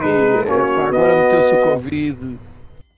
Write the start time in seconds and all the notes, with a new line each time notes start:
0.00 G#3 D#4 G#4 B4
0.46 A#3 C#4 F#4 C#5
0.90 B3 D#5